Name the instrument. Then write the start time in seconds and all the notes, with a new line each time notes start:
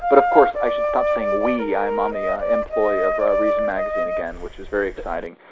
flute
0.00 F5
0.54 D5
1.58 A#4
2.12 D#5
2.38 D5
2.69 D#5
3.19 D5
3.74 D#5